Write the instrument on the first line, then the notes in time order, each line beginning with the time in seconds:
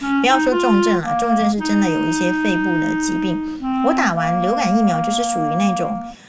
clarinet
0.01 C#4
0.28 D#4
0.50 F4
1.02 A#3
1.58 D#4
3.59 C4
4.13 A#3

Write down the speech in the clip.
不要说重症了，重症是真的有一些肺部的疾病。我打完流感疫苗，就是属于那种，